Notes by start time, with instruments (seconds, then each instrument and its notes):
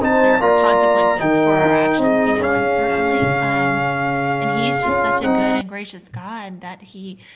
0.00 tuba C4, trombone D#4, horn C5, trumpet A5
0.40 tuba A#3, trombone F4, horn D5, trumpet A#5
1.18 tuba D#3, trombone D#4, horn A#4, trumpet G5
1.61 tuba D#4
1.97 tuba C4, horn G#4, trumpet D#5
2.39 tuba C#4, trombone C#4, trumpet F5
3.21 tuba C#3
4.82 tuba C#4, trombone F4
5.22 tuba C4, trombone D#4, trumpet F#5